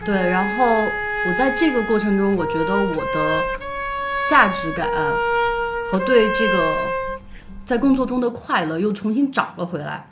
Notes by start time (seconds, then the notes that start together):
0.00 G#4
2.37 A#4
2.97 C5
3.60 C#5
4.81 A#4
5.97 C5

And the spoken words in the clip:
对，然后我在这个过程中，我觉得我的价值感和对这个在工作中的快乐又重新找了回来。